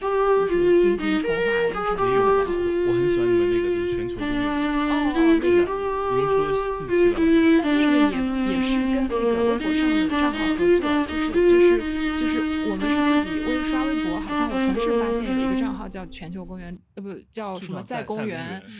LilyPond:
\new Staff \with { instrumentName = "viola" } { \time 4/4 \tempo 4 = 122 g'4 f'4 dis'8 ais'4 gis'8 | g'4 f'2.~ | f'8 d'2 e'8 f'8 g'8~ | g'2 f'8 e'4 d'8~ |
d'8 c'2 ais4 dis'8~ | dis'8 d'8 dis'8 f'8 d'8 dis'8 f'4 | dis'2 d'4 dis'4~ | dis'4 d'8 c'8 ais4 c'4 | }